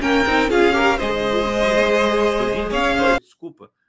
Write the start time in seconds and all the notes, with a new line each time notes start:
0.00 A#3 C#4 A#4 G5
0.26 C4 D#4
0.49 C#4 F4 G#4 F5
0.72 G4 A#4
0.97 G#3 G#4 C5 D#5
2.70 C#4 C#5 F5
2.98 C5